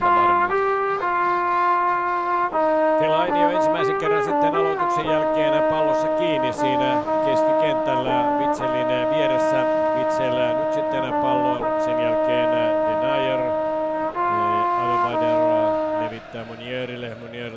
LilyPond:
\new Staff \with { instrumentName = "trombone" } { \time 4/4 \tempo 4 = 119 f'4 g'4 f'2~ | f'4 dis'4. d'8 dis'8 g'8 | gis'8 d'8 g'8 f'8 dis'2~ | dis'4 d'4 dis'2 |
d'4 dis'2.~ | dis'2 d'4 dis'4~ | dis'1 | f'2 dis'2 | }